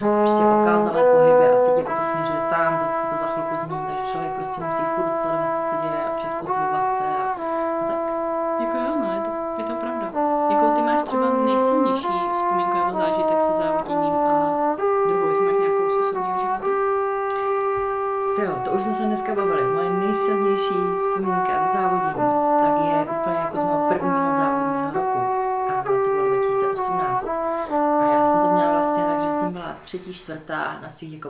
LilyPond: \new Staff \with { instrumentName = "trombone" } { \time 4/4 \tempo 4 = 65 gis4 b4 e'2 | fis'4 e'2 fis'4 | e'2. d'4 | c'4 f'4 dis'4 d'4 |
g'4. fis'8 g'2 | fis'4 g'2 fis'4 | d'4 e'8 d'8 cis'4 fis'4 | g'4 fis'8 e'8 d'2 | }